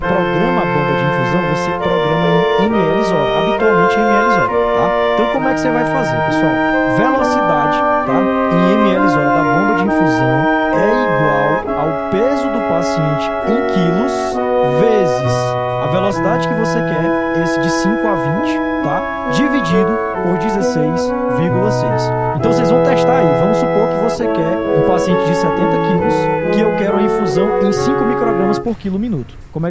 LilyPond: <<
  \new Staff \with { instrumentName = "clarinet" } { \time 4/4 \tempo 4 = 67 c''2 d''4 dis''4 | f''4 d''4 g''2~ | g''4 dis''4 f''4 g''4 | gis''4 e''2. |
dis''2 gis''2~ | gis''2 fis''2~ | fis''4 e''2 cis''4~ | cis''4 b'4 a'8 gis'4. | }
  \new Staff \with { instrumentName = "flute" } { \time 4/4 a'2 ais'2 | c''4 ais'2~ ais'8 c''8 | d''4 c''4. ais'4. | c''4 gis'2 fis'4~ |
fis'4 b'2.~ | b'4 cis''4. a'8 b'4~ | b'8 a'8 gis'2 e'4 | a'4. gis'8 fis'4. f'8 | }
  \new Staff \with { instrumentName = "trombone" } { \time 4/4 f'2. g'4 | f'2 dis'2 | d'4 g'4 f'4 dis'4~ | dis'4 cis'2. |
b4 fis'4 e'2~ | e'2.~ e'8 cis'8 | dis'4 b2 a8 b8 | cis'4 fis8 gis8 a8 b8 cis'4 | }
  \new Staff \with { instrumentName = "tuba" } { \time 4/4 f2 ais8 a8 g4 | a4 ais4 dis4 dis'4 | b4 c'4 d'4 dis'4 | gis4 cis'2 ais4 |
b4 b,4 e4 e'4~ | e'8 dis'8 cis'8 b8 a8 fis8 b4 | b,4 e2 a8 gis8 | fis8 e8 dis8 f8 fis4 cis4 | }
>>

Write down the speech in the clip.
programa a bomba de infusão, você programa em ml hora, habitualmente em ml hora, tá? Então, como é que você vai fazer, pessoal? Velocidade, tá? Em ml hora da bomba de infusão é igual ao peso do paciente em quilos vezes a velocidade que você quer, esse de 5 a 20, tá? Dividido por 16,6. Então vocês vão testar aí. Vamos supor que você quer um paciente de 70 quilos que eu quero a infusão em 5 microgramas por quilo minuto. Como é